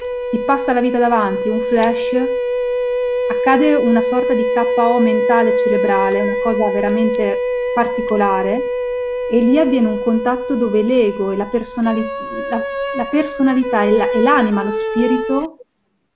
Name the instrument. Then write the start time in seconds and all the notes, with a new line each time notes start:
violin
0.00 B4
11.83 C#5
13.61 B4
14.51 A4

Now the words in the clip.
ti passa la vita davanti, un flash, accade una sorta di KO mentale cerebrale, una cosa veramente particolare, e lì avviene un contatto dove l'ego e la, personali- la, la personalità e, la, e l'anima, lo spirito,